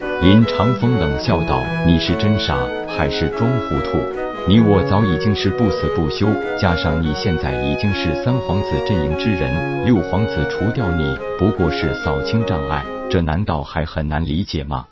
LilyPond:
<<
  \new Staff \with { instrumentName = "oboe" } { \time 4/4 \tempo 4 = 145 b'4 e''4 fis''4 gis''4~ | gis''4 fis''2 gis''8 fis''8 | e''2 dis''4 cis''4~ | cis''4 dis''2 f''4~ |
f''4 fis''4 gis''2 | ais''2 gis''2 | fis''2 f''4 dis''4 | f''2 dis''2 | }
  \new Staff \with { instrumentName = "horn" } { \time 4/4 fis'4 b'4 a'4 gis'8 a'8 | b'8 gis'8 cis''4 b'8 a'8 gis'4~ | gis'4 fis'4. b'4. | ais'4 b'4. ais'8 gis'4 |
cis''8 b'8 ais'4 dis''4 cis''4~ | cis''2.~ cis''8 b'8 | ais'2 gis'8 ais'8 c''8 ais'8 | gis'4 ais'2 gis'8 fis'8 | }
  \new Staff \with { instrumentName = "horn" } { \time 4/4 d'8 cis'8 b4 cis'8 dis'8 e'4~ | e'2 dis'2 | e'4 cis'4 dis'8 e'16 fis'16 gis'4 | fis'2 gis'8 fis'8 f'8 dis'8 |
cis'4 fis'2 f'4 | fis'2. f'4 | cis'4. dis'8 f'8 g'8 gis'8 fis'8 | f'8 dis'8 cis'2 c'4 | }
  \new Staff \with { instrumentName = "double bass" } { \time 4/4 b8 a8 gis8 g8 fis4 e8 fis8 | e4 a4 b4 c'4 | cis'4 ais4 b8 gis8 e8 cis8 | fis4 b8 ais8 gis4 cis'8 b8 |
ais8 gis8 fis4 b4 cis'4 | fis8 gis8 ais8 b8 cis'4 cis4 | fis8 gis8 ais8 c'8 cis'4 gis4 | cis'8 c'8 ais8 gis8 fis4 gis4 | }
>>